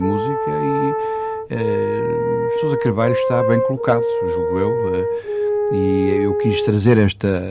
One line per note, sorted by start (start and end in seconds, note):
0.00 1.49 A4
1.51 2.99 A#4
2.99 3.74 C5
3.77 5.23 A#4
5.23 6.73 G#4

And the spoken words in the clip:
música e uh, Sousa Carvalho está bem colocado, julgo eu. Uh, e eu quis trazer esta,